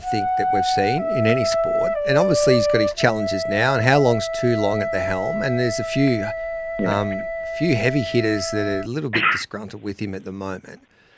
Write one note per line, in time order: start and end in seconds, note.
0.00 0.97 F#5
0.97 1.94 E5
1.94 2.93 D5
2.96 8.86 E5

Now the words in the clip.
think that we've seen in any sport, and obviously he's got his challenges now. And how long's too long at the helm? And there's a few, Yeah. um, few heavy hitters that are a little bit disgruntled with him at the moment.